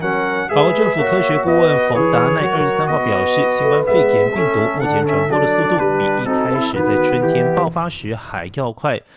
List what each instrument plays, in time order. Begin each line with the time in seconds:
0.00 tuba F#3, trombone C#4, horn A#4, trumpet F#5
0.49 tuba G#3, trombone G#4, horn B4, trumpet E5
0.97 tuba A#3, trombone F#4, horn C#5
1.45 tuba B3, horn B4, trumpet D#5
1.94 tuba E3, trombone G#4, trumpet C#5
2.38 tuba F#3, trombone F#4, horn A#4
2.87 tuba B3, horn B4, trumpet D#5
3.62 tuba A3
3.83 tuba G#3, trombone B3, trumpet E5
4.31 tuba A3, trombone C#4, horn A4
4.80 tuba D3, trombone D4, trumpet F#5
5.04 trombone C#4, trumpet E5
5.29 tuba F#3, trombone D4, trumpet D5
5.77 tuba G3, horn G4, trumpet B4
6.25 tuba C4, trombone D#4, horn F#4, trumpet A4
6.52 horn E4, trombone E4
6.72 tuba D#3, trombone B3, horn F#4, trumpet B4
7.21 tuba E3, horn E4, trumpet G4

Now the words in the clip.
法国政府科学顾问冯达奈二十三号表示，新冠肺炎病毒目前传播的速度比一开始在春天爆发时还要快。